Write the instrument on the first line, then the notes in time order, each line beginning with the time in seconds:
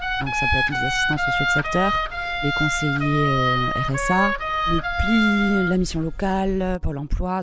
oboe
0.00 F#5
0.26 G#5
0.71 F#5
1.16 F5
1.63 D#5
2.10 F5
2.99 D#5
3.92 C#5
4.39 D#5
4.82 F5